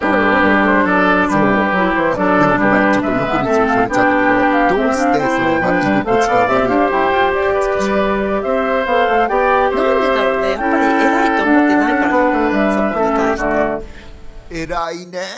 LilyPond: <<
  \new Staff \with { instrumentName = "flute" } { \time 4/4 \tempo 4 = 139 b'4. c''8 d''4 b'4~ | b'8 c''8 d''4 b'4 e''4~ | e''8 f''8 g''4. f''8 e''8 f''8 | g''2 f''4 e''8 f''8 |
g''4 d''2~ d''8 e''8~ | e''8 f''4 g''4 e''4.~ | e''8 g''2 fis''4.~ | fis''4 e''2 d''4 | }
  \new Staff \with { instrumentName = "oboe" } { \time 4/4 g'2 a'4 g'4~ | g'4 a'4 g'4 b'4 | a'4 g'2. | c''4 b'4 c''8 d''4 c''8~ |
c''4. b'2 c''8~ | c''4. d''4 c''4.~ | c''8 a'2.~ a'8 | b'2 a'8 g'8 fis'4 | }
  \new Staff \with { instrumentName = "clarinet" } { \time 4/4 d'1 | e'4 d'2~ d'8 b8 | c'4 d'2 c'8 d'8 | e'4 d'4 a'4 g'4~ |
g'1~ | g'8 a'4 g'2~ g'8~ | g'8 e'2 d'4.~ | d'2 cis'4 a4 | }
  \new Staff \with { instrumentName = "bassoon" } { \time 4/4 g,4 g4 fis4 g4 | fis8 e8 fis4 g4 gis4 | a4 b2 c'4~ | c'8 e8 f8 g8 a8 b8 c'8 d'8 |
e'8 f'8 g'4 g4. c'8~ | c'8 b8 a8 b4 c'4.~ | c'8 cis'2 d'4 cis'8 | b8 a8 g4 a4 d4 | }
>>